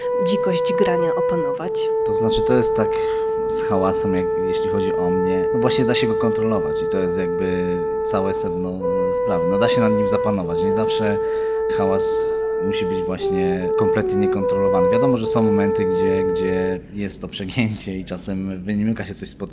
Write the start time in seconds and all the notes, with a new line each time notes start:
0.00 B4
1.62 A4
8.79 B4
10.40 A4
13.19 G4
13.59 A4
13.99 F#4
14.38 B4
15.22 A4